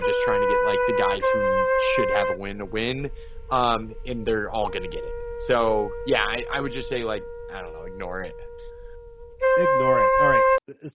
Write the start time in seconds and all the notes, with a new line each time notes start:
0.00 B4
1.21 C5
2.36 A#4
9.41 C5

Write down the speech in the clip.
just trying to get like the guys who should have a win a win, um, and they're all gonna get it. So yeah, I, I would just say like I don't know, ignore it. Ignore it. All right, let's